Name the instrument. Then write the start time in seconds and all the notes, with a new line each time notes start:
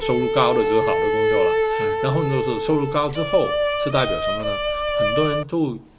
violin
0.00 A4
3.14 D5
3.91 D#5
4.42 D5